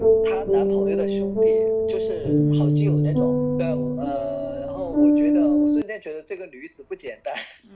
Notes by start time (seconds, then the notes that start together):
0.00 A3
0.46 G3
1.34 A3
2.25 D3
3.14 B3
4.02 C#4
4.93 D4